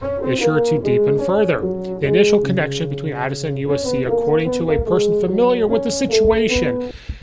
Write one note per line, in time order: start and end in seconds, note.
0.01 0.21 C#4
0.22 0.40 C4
0.40 0.81 A#3
0.83 1.18 G#3
1.18 1.58 C#4
1.61 2.01 F#3
2.04 2.43 G#3
2.43 3.64 C#3
3.67 3.84 C#4
3.84 4.04 B3
4.07 4.44 A#3
4.44 4.65 B3
4.68 4.85 A#3
4.85 5.26 G#3
5.26 5.67 F#3
5.69 6.09 C#4
6.09 6.49 A3
6.49 6.89 B3